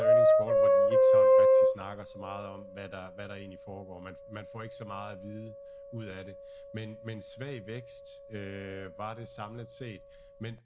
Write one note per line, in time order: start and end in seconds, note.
0.00 0.44 D#5
0.46 0.90 C#5
0.90 1.76 C5
1.76 10.58 C#5